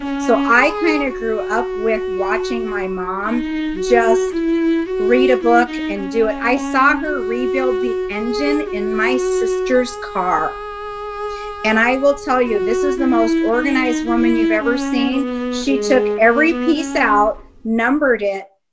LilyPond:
\new Staff \with { instrumentName = "viola" } { \time 4/4 \tempo 4 = 111 cis'4 gis'4 fis'2~ | fis'2 dis'4 fis'4 | e'4 fis'4 e'8 dis'8 cis'4~ | cis'4 fis'2 gis'4 |
fis'2 gis'2~ | gis'2. fis'4 | e'4 dis'4 e'4 cis'4 | b4 gis4 ais8 b8 cis'4 | }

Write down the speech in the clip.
So i kind of grew up with watching my mom just read a book and do it. I saw her rebuild the engine in my sister's car. And I will tell you, this is the most organized woman you've ever seen. She took every piece out, numbered it,